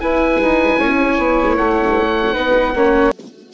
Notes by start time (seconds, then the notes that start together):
0.00 E4 B4 G#5
0.41 D#4
0.78 C#4 C#5
1.17 B3
1.56 A3 F#5
2.32 B3 D#4 B4
2.74 A#3 C#4 C#5